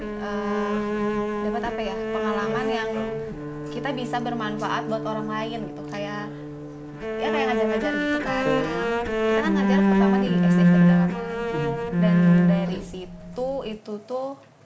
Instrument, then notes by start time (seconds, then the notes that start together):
cello
0.00 G#3
1.67 A3
3.31 D3
7.00 A3
7.81 D4
8.23 C4
8.64 A#3
9.06 A3
9.43 G3
10.27 F3
11.11 A#3
11.91 F3